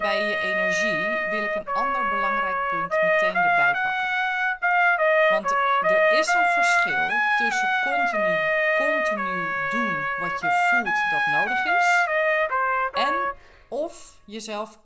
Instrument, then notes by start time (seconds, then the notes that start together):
trumpet
0.00 D#5
1.66 C#5
2.90 D#5
3.34 F5
3.74 F#5
4.61 F5
4.98 D#5
5.43 C#5
5.83 D#5
6.26 F5
6.88 F#5
7.09 G#5
7.51 F#5
7.92 F5
8.12 D#5
9.16 C#5
10.42 F5
10.84 G#5
11.46 F#5
11.67 F5
12.07 D#5
12.50 C5
12.94 C#5